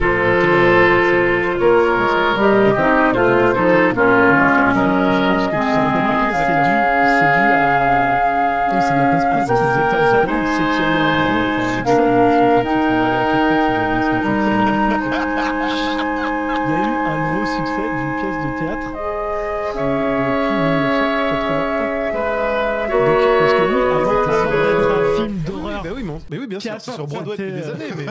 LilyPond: <<
  \new Staff \with { instrumentName = "flute" } { \time 4/4 \tempo 4 = 76 c''2 cis''4 dis''4 | c''4 cis''4 dis''2 | f''1 | g''4 gis''2 f''4 |
g''2 ais''4 gis''4~ | gis''1 | dis''4 e''2.~ | e''2 dis''4 cis''4 | }
  \new Staff \with { instrumentName = "oboe" } { \time 4/4 a'2 ais'4. g'8 | f'8 a'8 f'4 ais'4 gis'4~ | gis'1 | ais'4 c''2 ais'4~ |
ais'2. c''4~ | c''1~ | c''4 cis''2. | b'4 cis''4. b'4. | }
  \new Staff \with { instrumentName = "clarinet" } { \time 4/4 f'2. g'8 dis'8 | f'8 dis'8 cis'2 c'4 | cis'1~ | cis'4 dis'2 d'4 |
dis'1~ | dis'1 | gis'1~ | gis'4 fis'4. gis'16 a'16 gis'4 | }
  \new Staff \with { instrumentName = "bassoon" } { \time 4/4 f2 ais8 gis8 g8 c'8 | a8 f8 ais8 gis8 fis4 gis4 | cis2. cis'4 | ais4 gis2 ais4 |
dis'2 g4 gis4~ | gis1~ | gis4 cis'2. | gis4 ais4 b4 e4 | }
>>